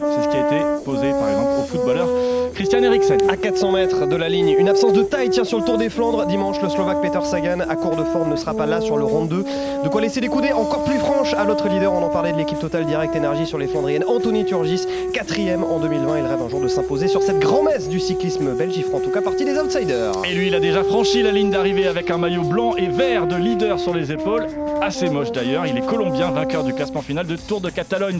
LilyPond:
\new Staff \with { instrumentName = "horn" } { \time 4/4 \tempo 4 = 71 d'4 cis'4 b4 g'4 | fis'4 g'4 fis'8 e'8 d'4~ | d'4 e'4 a4 cis'4 | d'2. e'4 |
fis'2 e'4. fis'8 | g'4 fis'2. | g'2 f'2~ | f'8 dis'8 d'8 c'16 ais16 c'2 | }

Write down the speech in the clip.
C'est ce qui a été posé par exemple au footballeur Christian Eriksen. À 400 mètres de la ligne, une absence de taille tient sur le Tour des Flandres. Dimanche, le Slovaque Peter Sagan, à court de forme, ne sera pas là sur le round 2. De quoi laisser des coudées encore plus franches à l'autre leader. On en parlait de l'équipe Total Direct Énergie sur les Flandriennes. Anthony Turgis, quatrième en 2020. Il rêve un jour de s'imposer sur cette grand-messe du cyclisme belge. Il fera en tout cas partie des outsiders. Et lui, il a déjà franchi la ligne d'arrivée avec un maillot blanc et vert de leader sur les épaules. Assez moche d'ailleurs. Il est colombien, vainqueur du classement final de Tour de Catalogne.